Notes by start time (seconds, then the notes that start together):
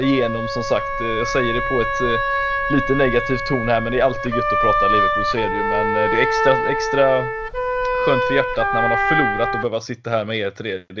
0.00 C#5
4.30 D5
5.35 A4
7.53 B4
8.57 G4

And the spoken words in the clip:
igenom som sagt. Eh, jag säger det på ett lite negativt ton här men det är alltid gött att prata Liverpool så är det ju men det är extra, extra skönt för hjärtat när man har förlorat och behöva sitta här med er tre,